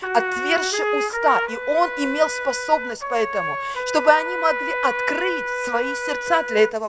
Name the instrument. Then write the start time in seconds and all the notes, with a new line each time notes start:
trumpet
0.02 F#4
0.72 G#4
1.12 A#4
1.47 B4
3.00 C#5
3.75 B4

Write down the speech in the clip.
отверши уста, и он имел способность поэтому, чтобы они могли открыть свои сердца для этого